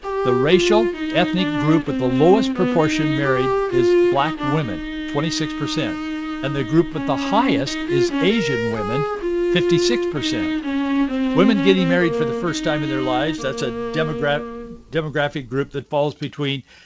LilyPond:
\new Staff \with { instrumentName = "viola" } { \time 4/4 \tempo 4 = 130 g'4 f'4 dis'4 d'4 | c'4. b8 dis'4 g'4 | f'4 dis'8 d'8 dis'2~ | dis'2. cis'4~ |
cis'8 dis'8 f'8 cis'8 ais'4 gis'4 | f'2 dis'4 cis'4 | c'4 cis'8 c'8 ais4 dis'4~ | dis'4 ais2. | }